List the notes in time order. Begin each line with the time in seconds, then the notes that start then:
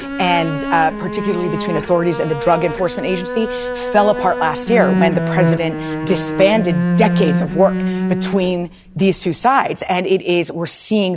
0.00 C#4
0.89 G#3
1.84 A#3
2.79 B3
4.66 F#3
5.14 E3
5.59 D#3
6.54 F3
7.48 F#3